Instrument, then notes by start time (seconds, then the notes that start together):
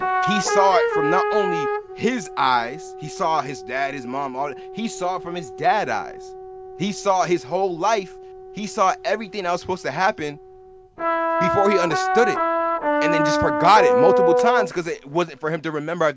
trombone
0.00 F#4
0.47 G#4
0.71 A#4
0.91 G#4
1.82 F#4
10.98 E4
11.91 F#4
12.35 E4
12.82 D4
13.75 B3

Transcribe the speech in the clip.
he saw it from not only his eyes, he saw his dad, his mom, all. He saw it from his dad eyes. He saw his whole life. He saw everything that was supposed to happen before he understood it and then just forgot it multiple times because it wasn't for him to remember at